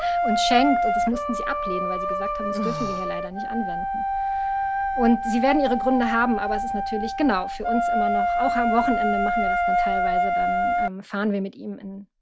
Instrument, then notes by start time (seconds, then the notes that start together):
flute
0.00 F5
1.12 D5
3.28 G5
7.63 F5